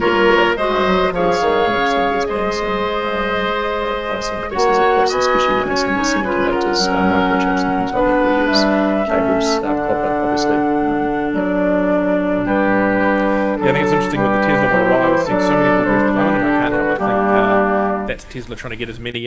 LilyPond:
<<
  \new Staff \with { instrumentName = "flute" } { \time 4/4 \tempo 4 = 106 cis''4 dis''4 f''2 | dis''1 | fis''4 gis''2~ gis''8 fis''8~ | fis''2. e''4~ |
e''4 fis''2. | d''2 b'2 | a'4 b'4 c''4 d''4 | c''8 b'8 a'8 b'8 g'2 | }
  \new Staff \with { instrumentName = "oboe" } { \time 4/4 ais'4 c''4 cis''2 | c''1 | cis''4 dis''4 cis''4 b'8 ais'8~ | ais'2 b'2 |
a'1~ | a'2 g'2 | a'4 g'2 a'4~ | a'8 g'4 fis'8 d'2 | }
  \new Staff \with { instrumentName = "clarinet" } { \time 4/4 f'4 fis'4 gis'2~ | gis'1 | fis'2~ fis'8 dis'8 f'4 | cis'2 d'2 |
cis'4 d'2.~ | d'1~ | d'2 e'4 d'4~ | d'2 ais2 | }
  \new Staff \with { instrumentName = "bassoon" } { \time 4/4 ais4 gis8 fis8 f8 dis8 cis4 | gis1 | ais4 b4 cis'4 cis4 | fis2 b4 g4 |
a4 d2. | fis2 g2 | fis4 g4 fis8 e8 fis4 | g4 d4 g2 | }
>>